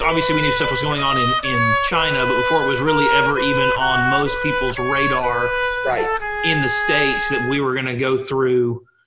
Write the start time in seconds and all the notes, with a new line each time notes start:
0.00 B4
0.97 D#5
1.42 C#5
1.91 B4
2.85 A#4
3.35 B4
3.79 F#4
4.25 B4
4.75 C#5
5.22 B4
5.95 A4
6.19 G#4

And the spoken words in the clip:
Obviously, we knew stuff was going on in in China, but before it was really ever even on most people's radar Right. in the states that we were going to go through